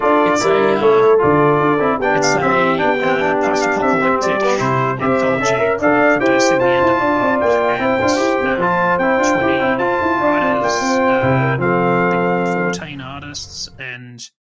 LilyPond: <<
  \new Staff \with { instrumentName = "trumpet" } { \time 4/4 \tempo 4 = 150 d''2 cis''4 d''4~ | d''4 g''8 f''8 e''4 g''4~ | g''8 f''16 g''16 f''8 e''4 d''4 c''8~ | c''8 e''2 f''4 g''8~ |
g''8 a''2 g''4.~ | g''4. a''4 g''4.~ | g''8 a''2 g''4.~ | g''4 f''2. | }
  \new Staff \with { instrumentName = "horn" } { \time 4/4 a'4 ais'4 a'2~ | a'4 g'2.~ | g'1~ | g'8 c''4 e''4 d''4 c''8~ |
c''4. d''2 c''8~ | c''1~ | c''4. d''4. c''4~ | c''8 ais'8 a'2. | }
  \new Staff \with { instrumentName = "trombone" } { \time 4/4 f'4 e'2 f'4~ | f'8 e'8 d'4 c'4 d'8 c'8 | d'2 c'4 b8 e'8~ | e'8 g'4 a'8 ais'8 a'4 g'8~ |
g'8 f'2. e'8 | f'8 g'4 f'4 e'8 f'8 g'8 | e'8 f'2.~ f'8 | e'4 c'2. | }
  \new Staff \with { instrumentName = "tuba" } { \time 4/4 d'4 g4 a4 d4 | d'8 c'8 b4 c'4 b4~ | b4. c'4 g4 c8~ | c8 c'4 cis'4 d'4 e'8~ |
e'8 f'8 e'8 d'8 c'8 ais4 c'8 | d'8 e'8 c'8 f4 c'8 d'8 e'8 | c'8 f'8 e'8 d'8 c'8 ais8 c'4 | c4 f2. | }
>>